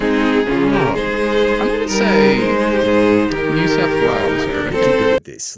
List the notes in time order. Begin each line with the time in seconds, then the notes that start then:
0.00 G#3 C4 D#4 G#4
0.46 C#3 C#4 F4
0.71 G4 A#4
0.93 G#3 D#4 G#4 C5
1.86 G3 A#4
2.35 G#3 C5
2.60 G#4
2.72 G4
2.83 G#2 G#4
3.28 D#3 G4 A#4
4.26 D#4
4.51 D4
4.71 C4 A4 C5